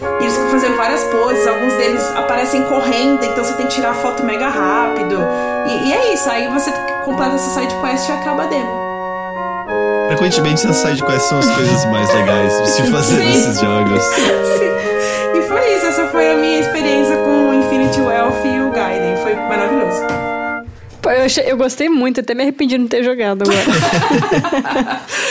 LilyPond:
<<
  \new Staff \with { instrumentName = "trumpet" } { \time 4/4 \tempo 4 = 93 cis''2 dis''4 f''4~ | f''2. fis''4 | gis''2. ais''4~ | ais''2. gis''4 |
fis''4 f''4 ais''4 gis''4 | fis''4 f''4 dis''2 | f''4 g''4 gis''2~ | gis''4 g''4 f''8 dis''8 f''4 | }
  \new Staff \with { instrumentName = "horn" } { \time 4/4 gis'4 ais'8 cis''4 c''8 cis''4~ | cis''2. a'4 | d''4 cis''2.~ | cis''2. c''4 |
ais'4 gis'8 cis''4. c''4 | ais'4 gis'8 cis''4. c''4 | cis''2 c''2~ | c''4 ais'2. | }
  \new Staff \with { instrumentName = "trombone" } { \time 4/4 f'2 gis'2~ | gis'2. fis'4~ | fis'2 f'4 fis'4~ | fis'2~ fis'8 f'8 dis'4 |
cis'8 dis'8 f'4 fis'8 f'8 dis'4 | cis'8 dis'8 f'4 ais'4 gis'4~ | gis'4 ais'4 dis'2~ | dis'2 d'2 | }
  \new Staff \with { instrumentName = "tuba" } { \time 4/4 cis'8 c'8 ais4 gis4 cis'4~ | cis'2. d'4 | b4 cis'2 fis4~ | fis2. gis4 |
ais8 c'8 cis'4 fis4 gis4 | ais8 c'8 cis'8 ais8 g4 gis4 | cis'4 ais4 gis2~ | gis4 ais2. | }
>>